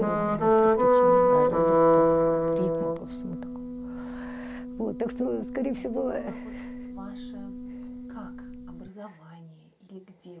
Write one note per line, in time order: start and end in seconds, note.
0.00 0.37 G#3
0.39 0.76 A3
0.76 1.50 B3
1.51 2.97 E3
2.97 8.89 B3